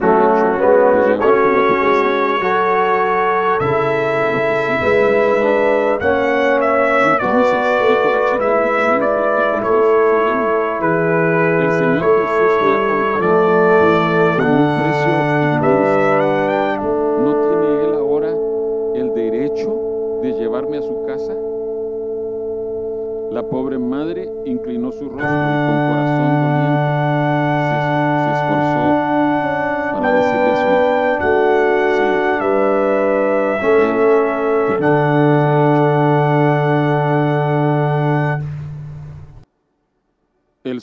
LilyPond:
<<
  \new Staff \with { instrumentName = "trumpet" } { \time 4/4 \tempo 4 = 50 fis'4 cis''2 e''4~ | e''4 fis''8 e''8 d''4 e''8 d''8 | cis''4 b'4 cis''4 d''4 | fis''4 e''8 fis''16 g''16 e''2~ |
e''1~ | e''4 fis''2.~ | fis''4 g''4 fis''4 e''4~ | e''4 fis''2. | }
  \new Staff \with { instrumentName = "horn" } { \time 4/4 cis'4 fis'4 a'2 | b'4 cis''4 b'2 | a'4 gis'4 a'2~ | a'4 b'4 a'2~ |
a'1~ | a'1~ | a'4 b'4 fis'4 b'4 | a'1 | }
  \new Staff \with { instrumentName = "trombone" } { \time 4/4 a8 b8 cis'4 fis'4 e'4~ | e'8 d'8 cis'4 fis'4 e'4~ | e'2. a4 | d'2. cis'4~ |
cis'1~ | cis'4 d'2.~ | d'1 | cis'4 d'2. | }
  \new Staff \with { instrumentName = "tuba" } { \time 4/4 fis8 gis8 a8 gis8 fis4 cis4 | gis4 ais4 b8 a8 gis4 | a4 e4 a8 g8 f8 e8 | d4 g4 a2~ |
a1~ | a4 d2. | d'8 cis'8 b4 a4 g4 | a4 d2. | }
>>